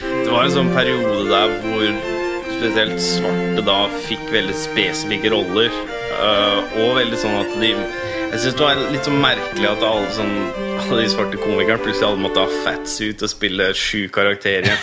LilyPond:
<<
  \new Staff \with { instrumentName = "violin" } { \time 4/4 \tempo 4 = 148 c''4. d''8 c''4 f''4 | g''4 a''4 g''4 f''4~ | f''2 g''2~ | g''2~ g''8 f''4 g''8~ |
g''4. a''8. ais''16 a''8 g''4~ | g''4 e''4 f''4 g''4~ | g''8 f''8 e''4 d''2 | c''4 b'4 a'2 | }
  \new Staff \with { instrumentName = "violin" } { \time 4/4 g'4 a'8 g'8 c''4 a'4 | c''2~ c''8 ais'8 a'4~ | a'4 ais'2.~ | ais'2 c''8 d''4.~ |
d''8 c''2 d''4 c''8~ | c''8 d''8 c''2 d''8 b'8 | c''8 d''4 c''4. b'4 | a'4 g'4 fis'2 | }
  \new Staff \with { instrumentName = "viola" } { \time 4/4 e'4 f'4 a'8 g'8 f'4 | e'4 f'4 e'4 c'4~ | c'4 d'4 dis'2~ | dis'4 f'8 g'8 gis'8 ais'4 d'8~ |
d'8 dis'4 f'2~ f'8 | e'8 f'8 g'4 a'4 g'8 f'8 | e'8 d'8 e'8 f'8 g'2~ | g'8 fis'16 e'16 d'2. | }
  \new Staff \with { instrumentName = "cello" } { \time 4/4 c'4 f4 f'8 e'8 d'4 | c'8 ais8 a8 ais8 c'4 f4~ | f4 ais4 dis2~ | dis4. dis'4 ais4 b8~ |
b8 c'4 d'4 ais4 f'8 | e'8 d'8 c'8 ais8 a4 b8 g8 | a8 b8 c'4 g2 | a4 b8 c'8 d'2 | }
>>